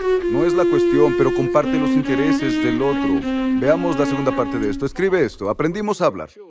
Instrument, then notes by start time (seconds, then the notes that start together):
viola
0.00 F#4
0.20 F4
1.61 C4
2.04 C#4
2.38 D#4
2.80 C#4
3.21 C4
3.63 C#4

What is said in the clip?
No es la cuestión, pero comparte los intereses del otro. Veamos la segunda parte de esto. Escribe esto. Aprendimos a hablar